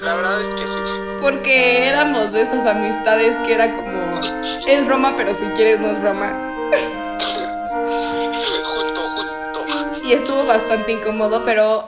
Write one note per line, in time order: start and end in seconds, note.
0.00 1.54 G3
0.00 1.51 G4
0.00 1.54 A#4
0.00 1.51 D5
1.52 2.30 F3
1.52 1.90 C4
1.52 2.31 A4
1.52 2.29 F5
1.90 2.28 D4
2.30 3.07 D#3
2.30 3.06 D#4
2.30 4.23 A#4
2.30 3.06 G5
3.06 3.83 A#3
3.06 3.83 D4
3.06 5.37 F5
3.83 4.60 C4
3.83 4.60 D#4
4.23 4.61 A4
4.60 5.38 D4
4.60 5.36 F4
4.60 6.14 A#4
5.36 7.67 D#4
5.36 5.75 D#4
5.36 6.92 G5
5.75 6.13 D4
6.13 6.52 C4
6.13 7.69 C5
6.55 6.92 A#3
6.92 7.69 G#3
6.92 8.43 F5
7.68 8.47 A#3
7.68 8.45 D4
7.68 9.99 A#4
8.43 9.24 D#3
8.43 10.77 D#4
8.43 9.97 G5
9.26 9.64 D#4
9.66 10.01 D4
9.99 10.39 C4
9.99 11.14 C5
9.99 11.52 D#5
10.39 10.75 A#3
10.75 11.52 G#3
10.75 11.15 G#4
11.14 11.52 F#4
11.14 11.52 A#4